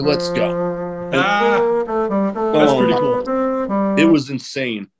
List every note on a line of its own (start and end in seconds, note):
0.02 1.38 F3
1.38 1.84 A#3
1.87 2.09 A3
2.09 2.32 G3
2.34 2.75 A3
2.75 3.21 B3
3.25 3.68 C4
3.68 4.14 G3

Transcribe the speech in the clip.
Let's go." Ah, that's oh pretty cool. It was insane.